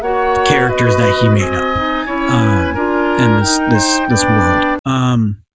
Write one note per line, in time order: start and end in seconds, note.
0.00 0.68 A#3
0.00 1.74 F#4
0.00 0.67 C#5
0.00 0.68 F#5
0.67 1.36 B3
0.67 1.36 B4
0.67 1.37 D#5
1.36 2.04 C4
1.36 2.05 D#5
1.36 3.40 G#5
1.75 2.06 D#4
2.05 2.75 C#4
2.05 2.74 E4
2.05 2.39 C#5
2.40 2.74 B4
2.74 3.42 D4
2.74 3.42 F4
2.74 3.73 A#4
3.40 4.10 D#4
3.40 4.77 G5
3.73 4.07 C5
4.10 4.78 B3
4.10 4.79 D4
4.10 4.78 D5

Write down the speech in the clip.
characters that he made up um and this this this world um